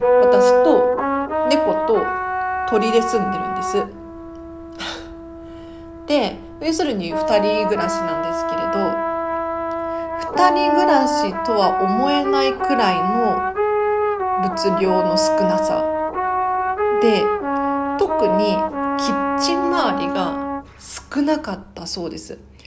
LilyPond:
\new Staff \with { instrumentName = "trombone" } { \time 4/4 \tempo 4 = 93 b4. cis'8 dis'4 fis'4~ | fis'2 e'2~ | e'2. dis'4 | e'1 |
d'4. e'8 fis'4 g'8 fis'8~ | fis'4 gis'4 fis'8 e'8 dis'4~ | dis'4 fis'4 gis'4 cis'4 | dis'4 cis'2. | }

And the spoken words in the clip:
私と猫と鳥で住んでるんです。で要するに2人暮らしなんですけれど 2人暮らしとは思えないくらいの 物量の少なさ。で特にキッチン周りが少なかったそうです。